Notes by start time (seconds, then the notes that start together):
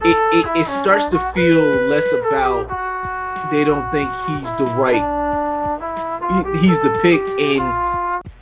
0.00 A4
0.44 E4
0.67 C#4
0.89 D4
1.12 F#4
1.36 B4
2.23 A4
2.43 G4
2.69 F#4
4.43 E4
4.91 D4
5.80 E4
6.21 F4
6.44 G4
6.67 A4
7.11 G4
7.57 F4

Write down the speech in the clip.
it, it, it starts to feel less about they don't think he's the right, he, he's the pick, and